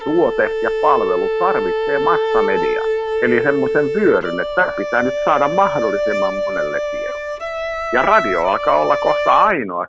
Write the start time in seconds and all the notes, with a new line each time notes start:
0.00 A4
4.24 D5
7.39 E5
8.44 D5